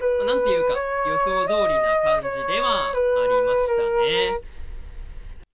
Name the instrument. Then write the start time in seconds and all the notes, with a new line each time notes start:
flute
0.00 B4
0.74 C#5
1.46 D#5
2.22 C#5
2.93 B4
3.67 A#4